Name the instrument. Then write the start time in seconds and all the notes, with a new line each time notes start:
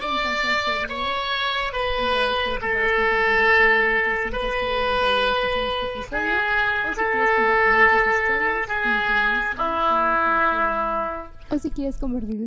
oboe
0.00 D5
0.89 C#5
1.72 B4
2.61 A4
4.32 B4
6.11 G#4
6.96 A4
8.68 G#4
9.58 E4